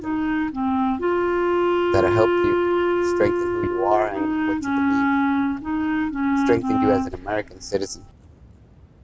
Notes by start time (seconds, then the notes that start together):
0.00 D#4
0.52 C4
0.99 F4
4.11 D#4
4.60 C#4
5.61 D#4
6.10 C#4
6.58 C4